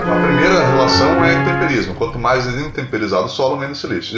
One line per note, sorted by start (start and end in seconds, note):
0.00 0.59 F3
0.00 0.61 D4
0.00 0.87 G#4
0.00 0.59 B4
0.59 0.88 F#3
0.59 1.76 C#4
0.59 1.17 A4
0.87 1.18 F#2
0.87 1.44 F#4
1.17 1.76 C#3
1.17 1.74 G#4
1.45 1.74 F4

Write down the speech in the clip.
A primeira relação é intemperismo. Quanto mais intemperizado o solo, menos silício.